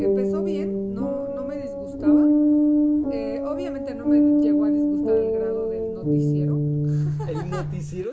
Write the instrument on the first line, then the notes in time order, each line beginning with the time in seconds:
tuba
0.00 G3
0.99 C#4
2.02 D4
3.03 C#4
4.03 D4
5.03 A3
6.02 D3